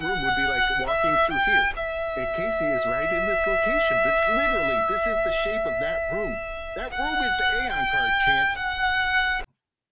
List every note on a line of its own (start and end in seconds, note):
0.00 0.86 F#5
0.87 1.30 E5
1.30 1.73 G5
1.76 6.90 E5
6.90 7.69 F#5
7.69 8.55 G5
8.56 9.41 F#5